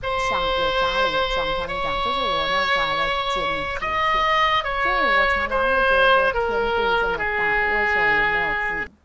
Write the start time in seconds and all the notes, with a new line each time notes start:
0.02 C5
1.68 C#5
3.80 D#5
4.64 C#5
5.50 C5
6.33 A#4
7.18 G#4